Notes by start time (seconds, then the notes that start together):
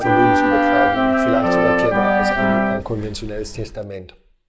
0.00 B3 D4 G4 G5
0.50 F5
0.93 C4 E5
1.41 F3 A4 D5
1.90 G3 B3 G4
2.34 C3 G3 E5